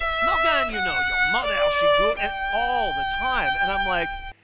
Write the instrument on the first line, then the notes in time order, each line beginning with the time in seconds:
violin
0.00 E5
0.72 F#5
1.43 D5
2.16 G5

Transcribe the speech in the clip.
Morgan, you know, your mother, she good, and all the time. And I'm like,